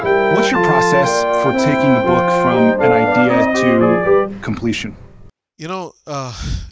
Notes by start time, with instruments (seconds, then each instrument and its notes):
0.00 tuba G3, trombone E4, horn A#4, trumpet G5
0.53 tuba F3, trombone F4, horn A4, trumpet A5
1.02 tuba A#3, horn D5, trumpet G5
1.51 tuba C4, trombone E4, horn C5
2.04 tuba F3, trombone F4
2.51 tuba G3, trombone D#4
2.77 tuba A3, trombone D4, trumpet F5
3.04 tuba B3, horn D5
3.28 tuba C4, trombone D#4, trumpet D#5
3.52 trombone G4, horn C5
3.79 tuba F3, trombone G#4, trumpet D5
4.03 tuba G3, trombone G4, horn B4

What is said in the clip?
What's your process for taking a book from an idea to completion? You know, uh,